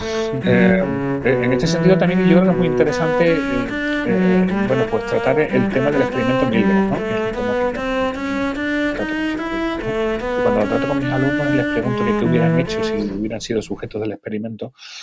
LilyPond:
\new Staff \with { instrumentName = "cello" } { \time 4/4 \tempo 4 = 147 a4 fis4 cis4 b,4 | e4 fis4 b,4 b4 | cis'4 d'4 fis4 g8 a8 | ais4. g8 a8 b8 c'4 |
g4 a4 b4 c'4 | cis'4 d'4 dis'4 e'4 | a4 b4 cis'4 d'4~ | d'4 gis4 e4 a4 | }